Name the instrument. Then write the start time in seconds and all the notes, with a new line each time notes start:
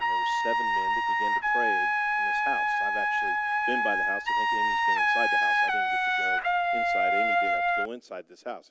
trumpet
0.00 A#5
1.41 G#5
4.25 A#5
4.97 G#5
5.68 F#5
6.44 F5